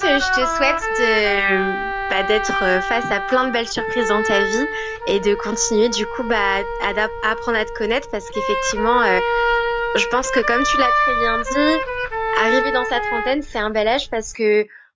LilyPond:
\new Staff \with { instrumentName = "oboe" } { \time 4/4 \tempo 4 = 144 g'8 fis'8 e'4 a'4 g'4~ | g'1~ | g'4 a'2. | ais'1~ |
ais'1 | c''4 ais'2.~ | ais'8 c''8 d''2~ d''8 c''8~ | c''8 b'8 a'2 gis'4 | }